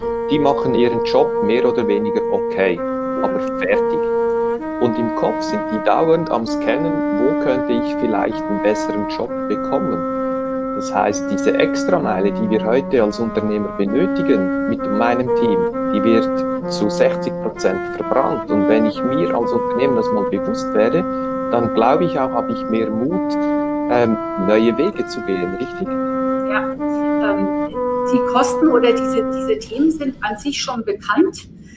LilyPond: \new Staff \with { instrumentName = "bassoon" } { \time 4/4 \tempo 4 = 65 ais2. c'4 | ais4 dis'2 d'4~ | d'4 dis'4 c'2 | cis'4 fis4 gis4 cis'4 |
c'8 ais8 c'4 f4 f'8 e'8 | d'8 c'8 b4 c'2~ | c'4 d'4 e'4 f'4 | c'4 d'4 b4 c'4 | }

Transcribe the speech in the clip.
die machen ihren Job mehr oder weniger okay, aber fertig. Und im Kopf sind die dauernd am Scannen, wo könnte ich vielleicht einen besseren Job bekommen. Das heißt, diese Extrameile, die wir heute als Unternehmer benötigen mit meinem Team, die wird zu 60 Prozent verbrannt. Und wenn ich mir als Unternehmer das mal bewusst werde, dann glaube ich auch, habe ich mehr Mut, ähm, neue Wege zu gehen, richtig? Ja, ähm, die Kosten oder diese, diese Themen sind an sich schon bekannt.